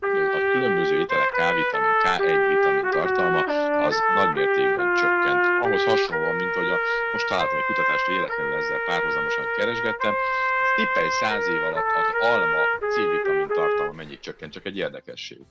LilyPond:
\new Staff \with { instrumentName = "trumpet" } { \time 4/4 \tempo 4 = 138 g'2~ g'8 c''8 b'4 | a'4 g'4. fis'16 g'16 fis'4 | d'4 a'4 g'4 f'4~ | f'4 g'4 ais'2~ |
ais'4 c''2 ais'4~ | ais'2. c''4~ | c''2 ais'4 a'4 | ais'4. gis'4 g'8 gis'4 | }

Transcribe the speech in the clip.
a különböző ételek K-vitamin, K1 vitamin tartalma az nagy mértékben csökkent. Ahhoz hasonlóan, mint hogy a, most találtam egy kutatást véletlenül ezzel párhuzamosan, hogy keresgettem, tippelj száz év alatt az alma C-vitamin tartalma mennyit csökkent, csak egy érdekesség.